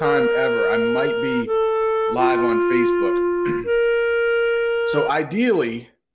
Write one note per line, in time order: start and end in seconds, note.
0.00 1.45 A#4
1.45 2.18 A4
2.18 3.64 F4
3.64 5.10 A#4